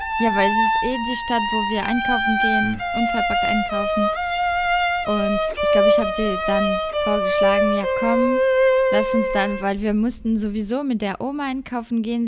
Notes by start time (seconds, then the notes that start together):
0.00 A5
0.92 A#5
1.82 G5
2.79 F5
3.69 D#5
4.15 F5
5.04 D#5
5.56 D5
6.00 D#5
6.92 D5
7.82 C5